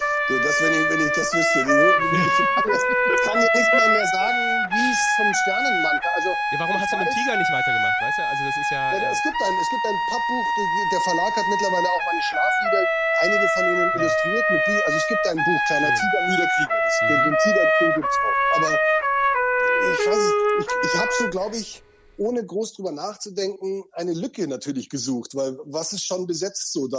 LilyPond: \new Staff \with { instrumentName = "trumpet" } { \time 4/4 \tempo 4 = 90 d''2 e''8 d''8 cis''4 | b'4 e''4 fis''4 gis''4 | fis''4 gis''2 fis''4 | gis''2 ais''2~ |
ais''2 gis''8 fis''8 e''4~ | e''4 dis''2 gis''4 | fis''4 e''4 dis''4 cis''4 | dis''8 cis''8 b'4 gis'4 b'4 | }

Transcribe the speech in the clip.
Du, das, wenn ich, wenn ich das wüsste, die, die, ich, kann jetzt, ich kann dir nicht mal mehr sagen, wie es zum Sternenmann kann. Also, Ja, warum hast du mit dem weiß- Tiger nicht weitergemacht, weißt du? Also das ist ja... Ja, äh, es gibt ein, es gibt ein Pappbuch, die- der Verlag hat mittlerweile auch meine Schlaflieder, einige von ihnen Ja. illustriert mit Bü also es gibt ein Buch, Kleiner Schön. Mhm. Tiger, müder Krieger. Das, den, den Tiger, den gibt's auch. Aber ich weiß es, ich, ich habe so, glaube ich, ohne groß drüber nachzudenken, eine Lücke natürlich gesucht, weil was ist schon besetzt so da